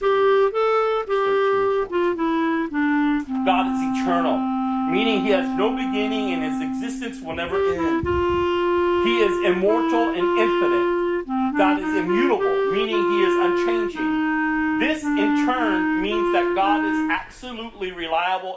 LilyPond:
\new Staff \with { instrumentName = "clarinet" } { \time 4/4 \tempo 4 = 112 g'4 a'4 g'4. f'8 | e'4 d'4 c'2~ | c'1~ | c'2 g'8 e'8 f'4~ |
f'2 e'4 f'4~ | f'4 c'8 d'8 dis'8 f'8 g'4 | f'2 dis'2 | d'4 dis'4 f'4 dis'4 | }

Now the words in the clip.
3, verse 13 and 14. God is eternal meaning he has no beginning and his existence will never end. He is immortal and infinite. God is immutable, meaning he is unchanging. This in turn means that God is absolutely reliable